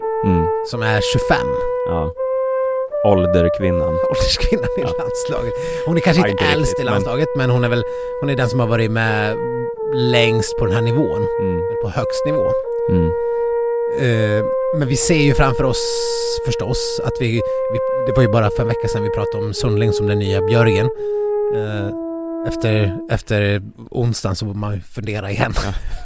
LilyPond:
\new Staff \with { instrumentName = "horn" } { \time 4/4 \tempo 4 = 83 a'4 b'2 c''4 | d''4 c''4 b'2~ | b'1~ | b'8 ais'4 a'4 ais'4.~ |
ais'8 c''4 ais'2 c''8~ | c''8 ais'2.~ ais'8 | c''4. ais'4. gis'4 | a'4 gis'4 e'2 | }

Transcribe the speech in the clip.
Mm, som är 25 ja. Ålderkvinnan. ålderskvinnan i Ja. landslaget. Hon är kanske Ja, inte, inte äldst i men- landslaget men... hon är väl, hon är den som har varit med längst på den här nivån, Mm, eller på högst nivå. mm, men vi ser ju framför oss förstås att vi, vi, det var ju bara för en vecka sedan vi pratade om Sundling som den nya Björgen. Eh, efter, efter onsdagen så får man fundera igen.